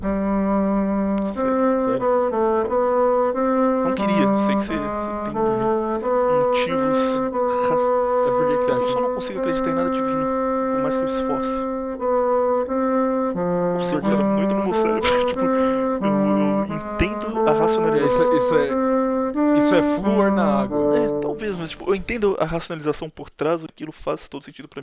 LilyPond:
\new Staff \with { instrumentName = "bassoon" } { \time 4/4 \tempo 4 = 90 g2 c'4 b8 a8 | b4 c'4 g4 gis4 | a4 b4 c'4 b4~ | b2 c'2~ |
c'2 b4 c'4 | f4 g4 a8 b8 c'4 | g4 gis4 a4 b4 | c'4 d'4 g4 d4 | }